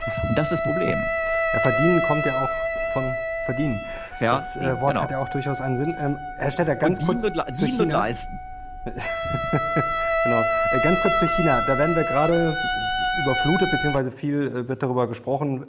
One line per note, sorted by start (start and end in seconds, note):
0.00 4.10 E5
4.10 9.03 F#5
9.03 12.31 E5
12.31 13.95 F#5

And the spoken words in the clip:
Und das ist das Problem. Ja, verdienen kommt ja auch von verdienen. Ja, das äh, Wort genau. hat ja auch durchaus einen Sinn. Ähm, Herr Stetter, ganz und kurz dienen und, dienen und leisten. genau. Äh, ganz kurz zu China. Da werden wir gerade überflutet, beziehungsweise viel äh, wird darüber gesprochen.